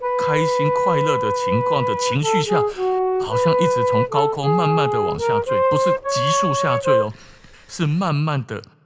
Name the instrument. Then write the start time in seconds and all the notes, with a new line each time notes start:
saxophone
0.00 B4
2.21 A4
2.44 G#4
2.73 F#4
3.29 B4
4.09 A4
4.38 G#4
5.17 A#4
5.45 C5
6.02 C#5
6.82 C5